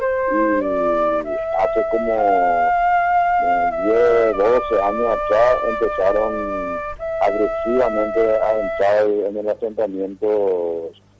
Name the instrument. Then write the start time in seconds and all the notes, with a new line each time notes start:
flute
0.00 C5
0.60 D5
1.24 E5
2.17 F5
3.70 E5
4.32 D5
6.98 E5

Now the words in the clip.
y hace como 10, eh, 12 años atrás empezaron agresivamente a entrar en el asentamiento